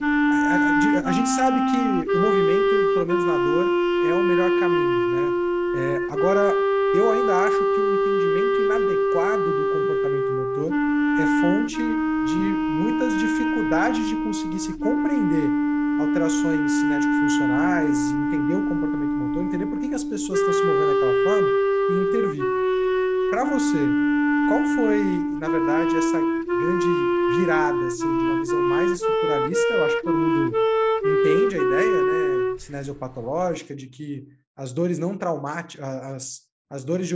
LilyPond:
\new Staff \with { instrumentName = "clarinet" } { \time 4/4 \tempo 4 = 59 d'4 c'4 g'4 f'4~ | f'2 g'2~ | g'2~ g'8 d'4 dis'8~ | dis'2~ dis'8 d'4.~ |
d'1 | g'2 fis'4 d'4~ | d'4 e'4 f'4. e'8 | f'8 a'8 ais'8 e'8 a'8 g'8 fis'4 | }